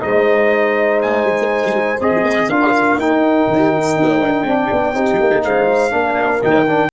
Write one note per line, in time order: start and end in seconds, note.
0.00 1.99 G#3
0.00 1.97 D#4
0.00 2.50 C5
0.00 1.00 D#5
1.01 1.99 G#5
2.00 2.49 C4
2.00 2.50 G#4
2.00 2.49 D#5
2.49 2.97 D4
2.49 3.00 F4
2.49 4.47 A#4
2.49 2.98 F5
2.97 3.46 D#4
2.97 4.46 D#4
2.97 5.44 G5
3.47 3.96 D#3
3.96 4.20 D#4
4.20 4.44 D4
4.44 4.69 C4
4.44 4.93 D4
4.44 4.94 D5
4.71 4.93 B3
4.93 5.18 C4
4.93 5.90 D#4
4.93 5.43 G4
5.20 5.44 A#3
5.44 5.92 G#3
5.44 5.94 C5
5.44 6.42 F5
5.90 6.41 A#3
5.90 6.39 D4
5.90 6.89 A#4
6.42 6.89 D#3
6.42 6.66 D#4
6.42 6.89 G5
6.67 6.89 D4